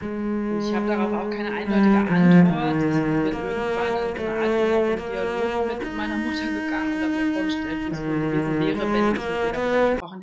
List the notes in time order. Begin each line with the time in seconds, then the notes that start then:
0.01 G#3
1.65 G3
2.09 F3
2.49 D#3
3.32 A#3
4.17 A3
4.97 A#3
5.83 D#4
7.91 D#3
8.73 G#3
9.16 A#3
9.54 B3